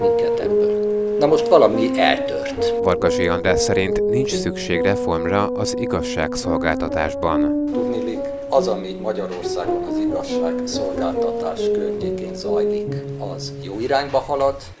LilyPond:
\new Staff \with { instrumentName = "tuba" } { \time 4/4 \tempo 4 = 140 ais4 gis2 ais4 | c'4 cis'4 ais4 b4 | ais4 gis4 fis4 b4~ | b2. c'4 |
cis'4 d'4 b4 cis'4 | fis2 fis'8 f'8 dis'8 cis'8 | b4 cis'8 c'8 ais4 gis4 | fis4 gis4 cis2 | }